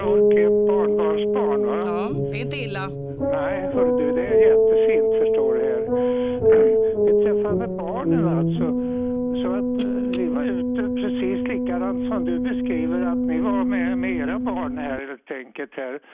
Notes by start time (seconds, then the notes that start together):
0.00 G#3
2.11 C#3
3.19 C#4
3.73 B3
4.27 A3
5.87 B3
6.40 A3
6.94 G#3
7.49 F#3
8.02 E3
8.55 B3